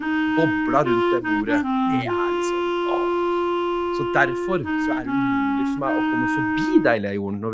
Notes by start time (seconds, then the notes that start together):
0.00 D#4
0.82 F4
1.21 D#4
1.45 D4
1.62 C4
2.05 F4
4.61 D#4
5.02 C#4
5.81 D#4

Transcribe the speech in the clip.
bobla rundt det bordet, det er liksom åh. Så derfor så er det umulig for meg å komme forbi 'Deilig er jorden' når